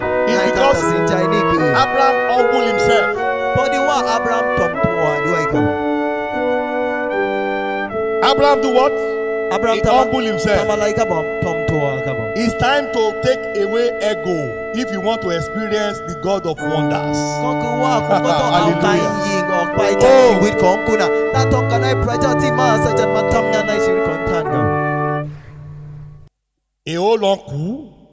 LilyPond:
<<
  \new Staff \with { instrumentName = "trumpet" } { \time 4/4 \tempo 4 = 76 b'4. cis''8 dis''4 f''4 | fis''4 d''4 e''4 fis''4~ | fis''4 g''4 e''2~ | e''1~ |
e''1~ | e''4 fis''2. | d''4 e''2. | d''4 e''2 d''4 | }
  \new Staff \with { instrumentName = "horn" } { \time 4/4 fis'4 gis'8 ais'8 b'2 | cis''4 b'4 a'2 | b'2 a'2~ | a'1~ |
a'1~ | a'1~ | a'4 b'4 a'4. g'8 | fis'4 b'4 a'2 | }
  \new Staff \with { instrumentName = "trombone" } { \time 4/4 dis'4 e'4 fis'4 gis'4 | fis'2 e'4 d'4~ | d'2 cis'2~ | cis'1~ |
cis'1~ | cis'4 d'2.~ | d'2. cis'4 | d'2 cis'4 fis'4 | }
  \new Staff \with { instrumentName = "tuba" } { \time 4/4 b4 e4 b4 ais8 gis8 | ais4 b4 cis'4 d'4 | b4 g4 a2~ | a1~ |
a1~ | a4 d2~ d8 e8 | fis4 g4 a4 a,4 | d4 g4 a4 d4 | }
>>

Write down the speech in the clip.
is because Abraham humbled himself. Abraham Abraham do what? Abraham he humbled himself. It's time to take away ego if you want to experience the God of wonders. Hallelujah. Oh. A old uncle